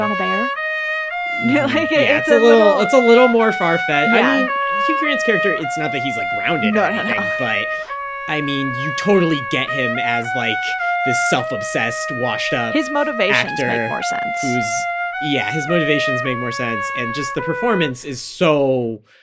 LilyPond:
\new Staff \with { instrumentName = "trumpet" } { \time 4/4 \tempo 4 = 107 cis''4 dis''4 f''4 dis''4~ | dis''4 f''4 fis''4 f''8 dis''8 | cis''4 dis''4 f''2 | dis''2 cis''2~ |
cis''4~ cis''16 dis''8 f''8 fis''4 f''8.~ | f''16 dis''2.~ dis''8. | gis''4 f''2 fis''4 | dis''4 cis''2 b'4 | }